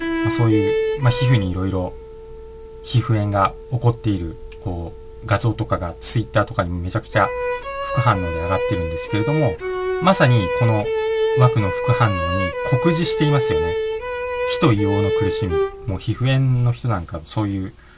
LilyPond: \new Staff \with { instrumentName = "violin" } { \time 4/4 \tempo 4 = 122 e'4 a'4 b'4 a'4~ | a'1~ | a'1~ | a'2~ a'8 b'4 cis''8~ |
cis''8 b'2 ais'4 fis'8~ | fis'8 b'4. a'4. b'8~ | b'8 cis''4 b'4 a'4.~ | a'8 b'4. a'4. g'8 | }